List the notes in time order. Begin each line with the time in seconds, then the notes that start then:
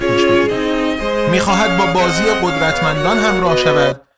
0.00 C#4 F4 G#4 C#5
0.48 C4 D#4 D#5
0.98 G#3 G#4 C5
1.46 C#4 C#5 F5
1.96 C4 D#5 F#5
2.44 C#4 C#5 F5
2.70 B3
2.96 A#3 F#4 F#5
3.42 B3 B4
3.49 D#5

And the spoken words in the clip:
پیش بگیرد می خواهد با بازی قدرتمندان همراه شود